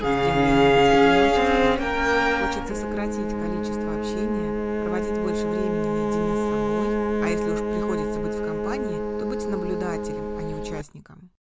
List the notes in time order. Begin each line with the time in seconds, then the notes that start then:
0.00 C#3 C#4 G#4 F5
0.92 C#4
1.36 C4
1.78 A#3 A#4 G5
2.65 G#3 D#4 C5 G#5